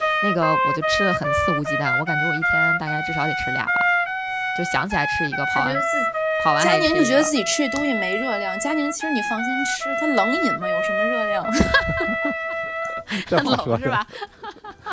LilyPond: \new Staff \with { instrumentName = "trumpet" } { \time 4/4 \tempo 4 = 147 dis''4 c''4 dis''4 d''4 | dis''8 f''8 fis''4 f''4 fis''4~ | fis''4 f''4 fis''2 | gis''4 fis''4 e''4 dis''4~ |
dis''2 e''2~ | e''2 gis''4 fis''4 | e''2 dis''2 | e''1 | }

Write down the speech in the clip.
那个我就吃的很肆无忌惮，我感觉我一天大概至少得吃俩吧。就想起来吃一个，跑完他觉得自己，跑完佳宁就觉得自己吃的东西没热量。佳宁其实你放心吃，它冷饮嘛，有什么热量？这话说的，冷是吧？